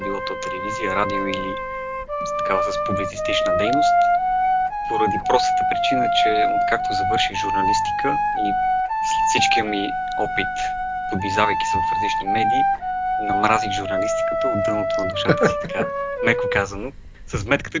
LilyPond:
\new Staff \with { instrumentName = "flute" } { \time 4/4 \tempo 4 = 115 c''1 | d''2 dis''4 f''4 | fis''4 gis''4 fis''4 f''4~ | f''4 fis''4 a''4 gis''4 |
fis''4 a''4 g''8 fis''4.~ | fis''4. a''2 g''8~ | g''8 fis''2 e''4.~ | e''4 d''4 cis''4 b'4 | }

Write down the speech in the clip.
било то телевизия, радио или такава с публицистична дейност, поради простата причина, че откакто завърших журналистика и всичкия ми опит, подвизавайки се в различни медии, намразих журналистиката от дъното на душата си, така меко казано, с метката,